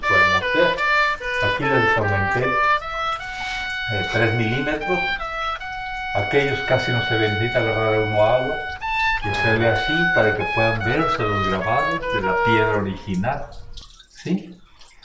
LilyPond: \new Staff \with { instrumentName = "oboe" } { \time 4/4 \tempo 4 = 150 d''4 b'4 d''4 b'4 | a'4 g'4 d''4 e''4 | fis''1 | g''4 e''4 fis''2~ |
fis''1~ | fis''2 a''4 gis''4 | fis''2 gis''4 fis''8 e''8 | dis''4 cis''4 b'8 ais'4. | }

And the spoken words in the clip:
podemos ver. Aquí les aumenté eh, 3 milímetros. Aquellos casi no se ven. Necesita agarrar uno agua y hacerle así para que puedan verse los grabados de la piedra original. ¿Sí?